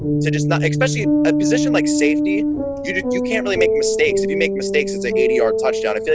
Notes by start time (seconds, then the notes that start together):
0.00 D3
1.02 D4
2.57 C#4
3.03 B3
3.54 A3
4.07 G3
5.08 A3